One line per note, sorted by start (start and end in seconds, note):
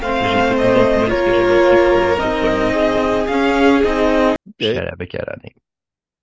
0.00 1.09 A3
0.00 1.07 C4
0.00 1.08 C5
0.00 0.55 F5
0.57 1.09 D#5
1.07 2.18 A#3
1.07 2.16 F4
1.07 2.72 A#4
1.07 2.18 C#5
2.17 3.27 C4
2.17 3.26 D#4
2.17 3.27 D#5
2.72 4.36 G#4
3.27 3.83 C#4
3.27 3.81 F5
3.83 4.36 C4
3.83 4.36 D#4
3.83 4.36 D#5